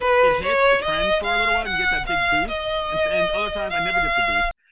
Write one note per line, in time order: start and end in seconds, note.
0.00 0.41 B4
0.42 0.81 C#5
0.81 1.22 D#5
1.23 1.64 F5
1.64 2.05 F#5
2.06 2.47 F5
2.48 3.69 D#5
3.69 4.51 F5